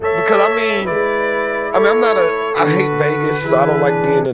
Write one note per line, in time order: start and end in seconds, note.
0.00 0.82 A3
0.00 0.84 A4
0.00 0.84 C#5
0.00 0.86 E5
0.84 1.73 G#3
0.84 2.55 E4
0.84 1.70 B4
0.84 1.72 D5
1.72 2.56 A3
1.72 3.44 A4
1.72 2.54 C#5
2.54 3.42 D3
2.54 3.41 F#4
2.54 4.26 B4
3.42 4.26 E3
3.42 3.86 E4
3.42 4.26 G#4
3.86 4.26 D4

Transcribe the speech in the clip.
because I mean, I mean, I'm not a. I hate Vegas, so I don't like being a.